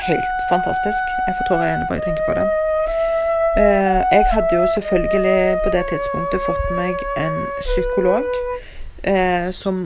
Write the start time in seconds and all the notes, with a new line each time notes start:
0.00 F#5
1.94 D#5
2.86 E5
3.83 F#5
4.30 E5
4.81 D#5
5.75 C#5
7.65 B4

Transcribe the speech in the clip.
helt fantastisk. Jeg får tårer i øynene bare jeg tenker på det. Eh, jeg hadde jo selvfølgelig på det tidspunktet fått meg en psykolog, eh, som